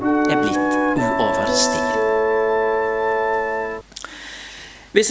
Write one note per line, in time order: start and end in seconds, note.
0.00 0.96 D4
0.00 0.95 F#4
0.00 0.51 A4
0.00 0.50 F#5
0.52 0.99 B4
0.52 0.97 G#5
0.96 1.44 C#4
0.96 3.81 E4
0.96 3.81 C#5
0.96 3.81 A5
1.46 1.92 B3
1.92 3.81 A3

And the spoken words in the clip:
er blitt uoverstigelig. Hvis